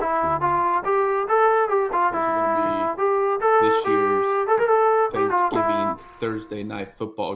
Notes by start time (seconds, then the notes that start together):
0.00 E4
0.40 F4
0.85 G4
1.28 A4
1.68 G4
1.92 F4
2.13 E4
2.97 G4
3.40 A4
3.84 G4
4.47 A4
4.58 A#4
4.67 A4
5.15 G4
5.30 F4
5.54 E4